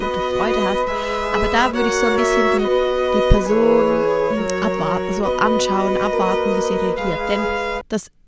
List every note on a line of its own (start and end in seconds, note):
0.00 0.85 B3
0.00 0.86 F#4
0.00 1.72 B4
0.00 0.86 D#5
0.86 1.73 G#3
0.86 1.73 G#4
0.86 1.73 E5
1.72 2.61 A#3
1.72 3.44 F#4
1.72 2.59 C#5
1.72 2.17 F#5
2.17 2.58 E5
2.58 3.48 B3
2.58 4.35 B4
2.58 3.45 D#5
3.44 4.35 E3
3.44 4.31 G#4
3.44 5.22 C#5
4.35 5.22 F#3
4.35 6.96 F#4
4.35 5.22 A#4
5.22 6.09 B3
5.22 7.81 B4
5.22 6.95 D#5
6.10 6.97 A#3
6.95 7.81 G#3
6.95 7.81 G#4
6.95 7.81 F5